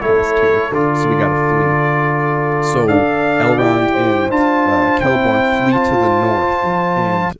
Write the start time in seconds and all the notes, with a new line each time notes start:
0.00 A3 E4 A4 C#5
0.71 D3 F4 D5
2.86 D4 A4 D5 F5
3.57 E4 G4 G5
3.93 C5
4.29 D4 F4 A5
5.00 C4 E4 G5
5.71 F4 A5
5.92 F4
6.63 F3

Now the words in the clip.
past here, so we got to flee. So Elrond and uh, Celeborn flee to the north, and